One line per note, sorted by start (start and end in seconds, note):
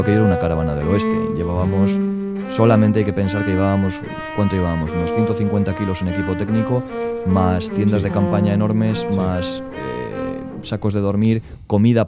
0.00 0.81 B3
0.81 1.63 A3
1.63 2.42 G3
2.42 3.23 C4
3.23 4.04 D4
4.05 4.86 D#4
4.86 5.67 A#3
5.67 6.07 D#4
6.07 6.48 D4
6.49 6.89 C4
6.89 7.29 A#3
7.29 7.68 A3
7.68 8.08 G3
8.08 8.89 F3
8.92 9.31 A#3
9.31 9.71 C4
9.73 10.11 D#4
10.11 10.51 C4